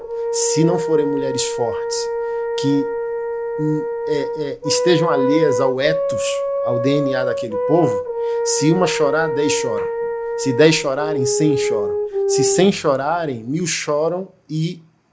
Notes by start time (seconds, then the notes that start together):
0.00 A#4
4.62 B4
5.77 C#5
7.50 B4
8.05 A#4
10.96 G#4
12.11 G4